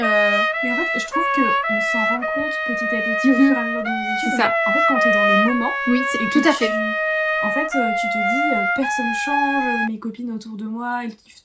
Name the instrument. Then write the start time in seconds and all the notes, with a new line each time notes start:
trumpet
0.01 D#5
0.53 E5
1.12 C#5
1.63 E5
2.21 D#5
3.84 F#5
4.42 E5
4.94 D#5
5.47 C#5
6.60 D#5
7.71 F5
8.81 G#5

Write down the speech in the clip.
Euh... Mais en fait, je trouve que on s'en rend compte petit à petit au mhm. fur et à mesure de nos études. C'est ça. En fait, quand t'es dans le moment... Oui, c'est tout à fait. En fait, euh, tu te dis, personne change, mes copines autour de moi, elles kiffent